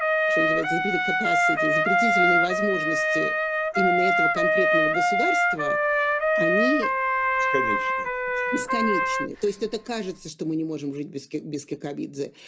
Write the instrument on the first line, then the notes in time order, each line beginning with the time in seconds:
trumpet
0.00 D#5
0.63 F#5
1.24 F5
1.56 D#5
1.85 F5
2.48 D#5
3.74 F5
4.35 D#5
4.94 F5
5.58 D5
6.20 D#5
6.82 C5
8.05 B4
8.68 C5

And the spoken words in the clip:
что называется, запретительная capacity, запретительные возможности именно этого конкретного государства, они Бесконечные. Бесконечные. То есть это кажется, что мы не можем жить без, без Кикабидзе.